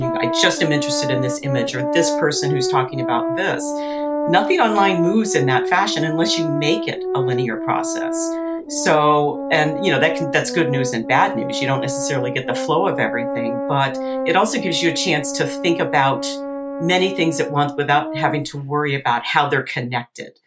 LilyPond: \new Staff \with { instrumentName = "horn" } { \time 4/4 \tempo 4 = 104 e'4 d'4. cis'8 d'4 | fis'4 e'4 d'2 | e'4 fis'4 e'2 | fis'4 e'2 d'4 |
cis'2 b4 cis'4~ | cis'4. c'8 cis'2 | c'4 cis'2.~ | cis'2. dis'4 | }